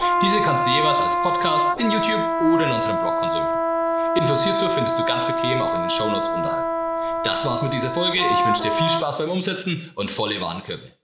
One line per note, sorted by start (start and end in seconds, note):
0.00 1.76 F4
1.77 8.17 E4
8.18 8.59 F4
8.59 9.02 E4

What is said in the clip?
Diese kannst du jeweils als Podcast in YouTube oder in unserem Blog konsumieren. Infos hierzu findest du ganz bequem auch in den Shownotes unterhalb. Das war's mit dieser Folge. Ich wünsche dir viel Spaß beim Umsetzen und volle Warenkörbe.